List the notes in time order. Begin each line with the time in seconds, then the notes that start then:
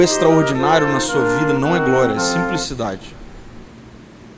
0.00 D#4 C5 D#5
0.07 G4
0.29 A#4
0.53 F4 A4 C5
0.82 D#4
1.06 A#3 D4 F4 A#4
1.61 D#3 C4 F#4
2.14 F3 F4 A4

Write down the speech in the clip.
extraordinário na sua vida não é glória, é simplicidade.